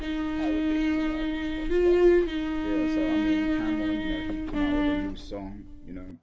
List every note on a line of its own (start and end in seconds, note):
0.00 1.70 D#4
1.70 2.26 F4
2.26 4.52 D#4
4.52 5.09 D4